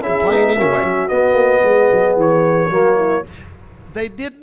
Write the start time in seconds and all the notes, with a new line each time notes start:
0.00 C#4 E4 G#4 E5
0.28 B3 D#4
0.54 A#3 C#4 F#4
0.81 F#3
1.08 B3 D#5
1.33 A#3
1.62 G#3 G#4
1.92 F#3
2.16 E3 C#5
2.69 F#3 A#3 F#4
2.96 E4